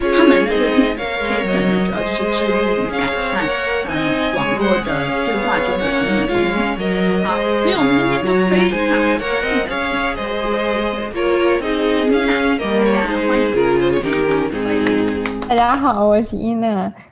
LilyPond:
<<
  \new Staff \with { instrumentName = "violin" } { \time 4/4 \tempo 4 = 124 cis''4 dis''4 f''4 dis''4~ | dis''2 f''4 fis''4 | gis''4. fis''8 f''2 | fis''4 f''4 dis''2 |
f''4 ais''4 gis''4 fis''4 | f''4 dis''2 cis''4 | dis''4 f''4 dis''8 cis''8 c''4 | ais'8 c''16 cis''16 ais'4 gis'2 | }
  \new Staff \with { instrumentName = "violin" } { \time 4/4 gis'2 cis''2 | c''2 cis''2 | dis''4 cis''8 c''8 cis''2~ | cis''2. c''4 |
cis''2 c''4 cis''8 dis''8 | cis''4 c''2 ais'4 | gis'2 ais'4 gis'4~ | gis'4 g'4 dis'2 | }
  \new Staff \with { instrumentName = "viola" } { \time 4/4 f'4 dis'4 ais'2 | gis'2. ais'4 | dis'4 gis'2. | cis'8 dis'8 f'8 cis'8 ais'4 gis'4~ |
gis'4 fis'8 f'8 dis'4 ais'4 | gis'2. f'4 | dis'4 cis'4 ais4 dis'4 | f'4 dis'8 cis'8 c'2 | }
  \new Staff \with { instrumentName = "cello" } { \time 4/4 cis'4 c'4 ais8 gis8 fis4 | gis2 cis'8 c'8 ais4 | c'4 gis4 cis'4 b4 | ais4 gis4 fis4 gis4 |
cis4 fis4 gis4 ais8 c'8 | cis'4 gis2 ais4 | c'4 cis'4 g4 gis4 | cis4 dis4 gis,2 | }
>>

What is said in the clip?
他们的这篇 paper 呢，主要就是致力于改善。嗯，网络的对话中的同理心。好，所以我们今天就非常荣幸的请来了这个 paper 的作者伊娜，大家欢迎，欢迎，大家好，我是伊娜，